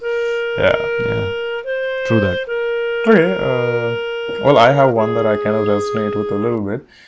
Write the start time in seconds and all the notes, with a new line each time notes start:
0.00 A#4
1.64 C5
2.47 A#4
4.95 G#4